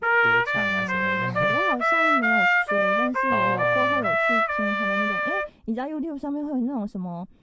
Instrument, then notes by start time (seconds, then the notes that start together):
trumpet
0.01 A#4
0.46 D5
0.88 C5
1.34 D5
1.79 E5
2.22 F5
2.67 D5
3.14 C5
3.57 D5
4.03 E5
4.47 D5